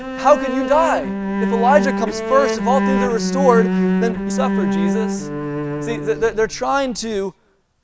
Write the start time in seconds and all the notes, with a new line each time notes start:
0.00 C4
1.03 G3
2.10 A3
2.58 G3
3.10 F#3
4.15 G3
5.18 D3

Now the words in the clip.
how could you die? If Elijah comes first, if all things are restored, then you suffer, Jesus. See, they're trying to